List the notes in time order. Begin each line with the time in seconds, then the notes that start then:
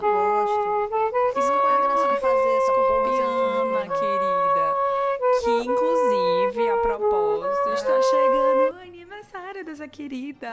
0.01 G#4
0.89 A4
1.11 B4
1.32 C#5
2.21 C5
3.86 C#5
5.18 B4
5.40 A#4
5.65 B4
6.52 A#4
6.96 G#4
7.38 C#5
7.83 C5